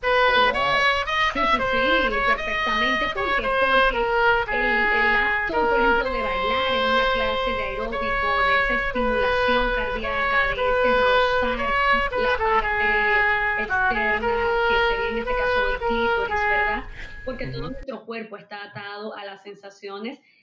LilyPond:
\new Staff \with { instrumentName = "oboe" } { \time 4/4 \tempo 4 = 114 b'4 cis''4 dis''8 e''8 c''4 | cis''8 dis''4. cis''8 c''4 ais'8~ | ais'8 gis'2 ais'4 c''8~ | c''2. cis''4~ |
cis''4 b'2 cis''4 | b'2 cis''4 b'8 a'8 | gis'2 fis'8 gis'8 ais'4~ | ais'4 b'4 ais'4 gis'4 | }